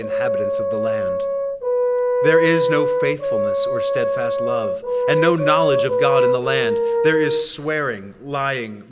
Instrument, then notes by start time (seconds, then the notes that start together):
horn
0.00 C#5
1.61 B4
3.19 C#5
4.82 B4
5.36 C#5
5.88 B4
6.42 A#4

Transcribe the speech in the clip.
inhabitants of the land. There is no faithfulness or steadfast love, and no knowledge of God in the land. There is swearing, lying,